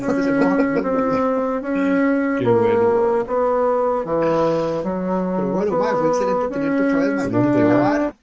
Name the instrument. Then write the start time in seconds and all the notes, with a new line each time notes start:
bassoon
0.00 C#4
0.82 C4
1.61 C#4
2.44 A#3
3.27 B3
4.04 E3
4.83 F#3
5.69 B3
6.49 C#4
7.31 D4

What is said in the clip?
gente se enoja con uno. Qué bueno, madre. Pero bueno, ma, fue excelente tenerte otra vez, man, Excelente, la vara.